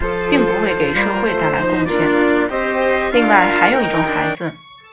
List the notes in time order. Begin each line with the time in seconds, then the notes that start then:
0.00 F3 F4 A4 C5
0.93 G3 A#4
1.25 A3 C5
1.56 F3 D#4
1.85 A#3 D4 F4 D5
2.49 C4 G4 C5 D#5
3.11 D4 F4 A#4 F5
3.74 D#4 G5
4.06 D4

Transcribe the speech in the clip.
并不会给社会带来贡献。另外，还有一种孩子。